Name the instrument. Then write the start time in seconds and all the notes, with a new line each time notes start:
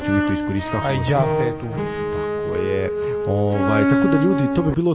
double bass
0.00 D4
0.57 D#4
1.17 D#3
1.76 G#3
3.52 C#4